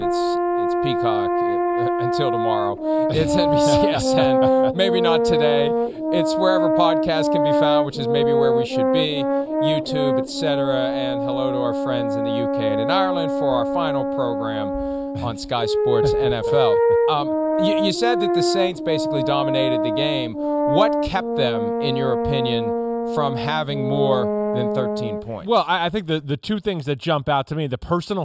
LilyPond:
\new Staff \with { instrumentName = "horn" } { \time 4/4 \tempo 4 = 76 f'2.~ f'8 dis'8 | d'4 c'4 ais4. dis'8~ | dis'4 d'4 ais4 c'8 cis'8 | dis'8 c'8 cis'2.~ |
cis'2.~ cis'8. gis'16~ | gis'8. ais'4 dis'4 f'4 dis'16~ | dis'4.~ dis'16 d'4 ais4~ ais16~ | ais2 gis2 | }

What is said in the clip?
It's it's Peacock it, uh, until tomorrow. It's NBCSN. maybe not today. It's wherever podcasts can be found, which is maybe where we should be. YouTube, etc. And hello to our friends in the UK and in Ireland for our final program on Sky Sports NFL. Um, you, you said that the Saints basically dominated the game. What kept them, in your opinion, from having more than 13 points? Well, I, I think the the two things that jump out to me: the personal